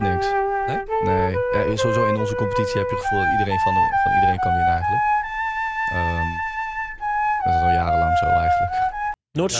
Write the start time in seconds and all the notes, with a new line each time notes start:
0.00 G4
0.88 A4
1.32 B4
1.77 C5
2.17 B4
3.03 G5
3.49 A5
3.91 G5
4.36 F#5
4.80 G#5
5.22 A5
6.99 G#5
7.40 F#5
7.84 F5
8.68 F#5
8.91 G#5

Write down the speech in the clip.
niks. Nee? Nee. Ja, sowieso in onze competitie heb je het gevoel dat iedereen van, van iedereen kan winnen eigenlijk. Ehm, dat is al jarenlang zo eigenlijk. Noordse